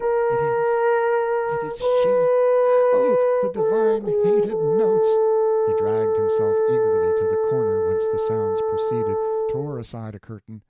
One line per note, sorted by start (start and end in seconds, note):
0.00 1.79 A#4
1.80 3.55 B4
3.55 4.00 A4
4.03 4.48 G#4
4.49 9.86 A4